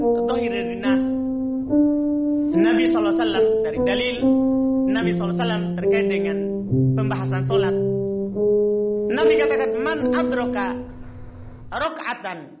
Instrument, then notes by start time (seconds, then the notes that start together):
tuba
0.00 A#3
0.83 C4
1.69 D4
2.51 E4
3.33 A3
3.75 B3
4.20 C4
5.00 F3
5.81 G3
6.70 C3
7.48 G3
8.34 G#3
9.17 A3
10.00 B3